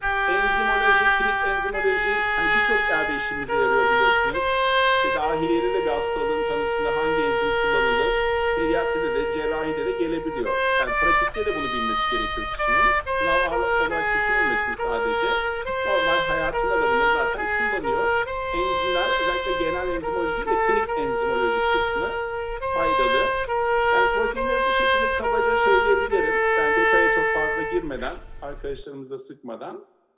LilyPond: \new Staff \with { instrumentName = "oboe" } { \time 4/4 \tempo 4 = 69 g'2 gis'2 | ais'4 c''4 ais'2~ | ais'1 | c''8 d''8 dis''4. d''8 c''8 ais'8 |
gis'4 ais'4 c''4 ais'4 | gis'8 ais'8 c''2 ais'8 a'8 | ais'2 c''4 ais'4 | c''4 ais'4 a'2 | }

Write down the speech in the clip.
Enzimoloji, klinik enzimoloji hani birçok yerde işimize yarıyor biliyorsunuz. İşte dahiliyeli bir hastalığın tanısında hangi enzim kullanılır? Pediatride de cerrahide de gelebiliyor. Yani pratikte de bunu bilmesi gerekiyor kişinin. Sınav olarak düşünülmesin sadece. Normal hayatında da bunları zaten kullanıyor. Enzimler özellikle genel enzimoloji değil de klinik enzimoloji kısmı faydalı. Yani proteinleri bu şekilde kabaca söyleyebilirim. Ben detaya çok fazla girmeden, arkadaşlarımızla sıkmadan.